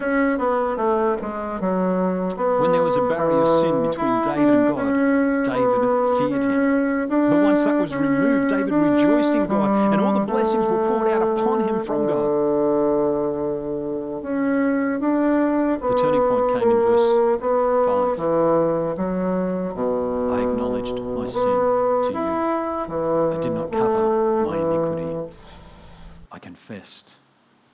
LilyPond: \new Staff \with { instrumentName = "bassoon" } { \time 4/4 \tempo 4 = 76 cis'8 b8 a8 gis8 fis4 b4 | e4 e'8 d'8 cis'4 b4 | cis'4 d'4 cis'4 d'4 | g4 a2 d4~ |
d2 cis'4 d'4 | b4 ais4 b4 e4 | fis4 b,2 b4 | e'4 e4 a4 e4 | }